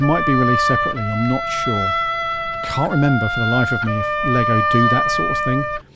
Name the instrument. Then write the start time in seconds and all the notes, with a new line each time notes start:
oboe
0.00 D5
0.95 E5
2.89 F5
3.86 D5